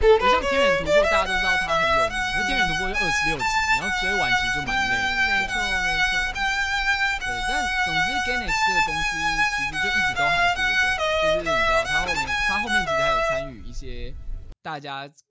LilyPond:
\new Staff \with { instrumentName = "violin" } { \time 4/4 \tempo 4 = 142 a'8 b'8 cis''4 d''8 e''8 fis''4 | e''4 fis''2 gis''4 | a''4 fis''2 g''4~ | g''4 fis''2 g''4~ |
g''4 fis''2. | a''4 gis''2 fis''4 | f''4 fis''4 dis''4 e''4 | fis''8 gis''16 a''16 gis''4 fis''8 e''4. | }